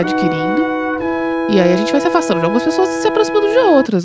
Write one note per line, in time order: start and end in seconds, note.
0.00 0.97 D#4
0.00 1.00 F#4
0.00 3.86 B4
0.00 0.99 F#5
0.99 3.86 E4
0.99 3.86 G#5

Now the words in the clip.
adquirindo. E aí a gente vai se afastando de algumas pessoas e se aproximando de outras,